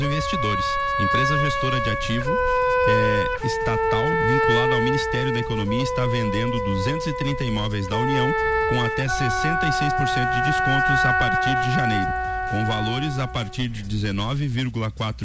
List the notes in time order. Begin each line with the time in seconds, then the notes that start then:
0.00 C#5
2.24 B4
3.40 A4
5.66 B4
7.91 A4
9.06 F#4